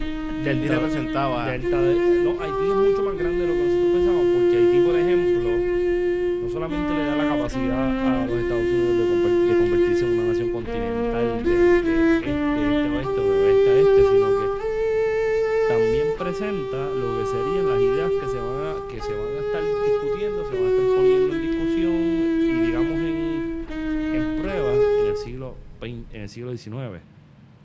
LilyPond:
\new Staff \with { instrumentName = "viola" } { \time 4/4 \tempo 4 = 76 dis'2 f'4 g'4 | f'1~ | f'8 d'4 c'4 f'4.~ | f'4. ais4 f'8 e'8 d'8~ |
d'8 g'2 a'4.~ | a'8 g'2.~ g'8 | gis'2 fis'4 e'4~ | e'2 dis'4 gis'4 | }